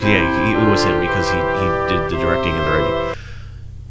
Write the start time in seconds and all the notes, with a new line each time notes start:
0.00 C3 E4 G4 C5
0.52 D3 F4
1.04 E3 G4
1.55 D5
2.11 C3 C5 E5
2.63 E3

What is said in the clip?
'cause, Yeah, he, it was him because he he did the directing and the writing.